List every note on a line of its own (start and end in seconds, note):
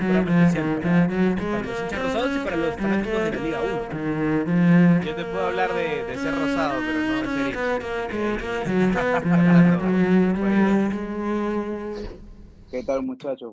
0.00 0.26 F#3
0.26 0.53 F3
0.53 0.81 D#3
0.83 1.09 F3
1.09 1.37 F#3
1.39 1.64 G#3
1.64 1.92 A#3
1.95 2.19 C4
2.19 2.47 C#4
2.50 2.78 A#3
2.79 3.04 G3
3.04 3.32 A3
3.34 3.90 A#3
3.92 4.46 D#3
4.46 5.02 F3
5.03 6.14 A#3
6.14 6.69 C#4
6.69 7.24 D#4
7.24 7.52 C#4
7.54 7.81 B3
7.81 8.09 A#3
8.11 8.39 G#3
8.39 8.66 A#3
8.66 8.93 F#3
8.93 9.21 B3
9.23 9.78 F3
9.78 10.34 F#3
10.34 10.90 G3
10.91 12.04 G#3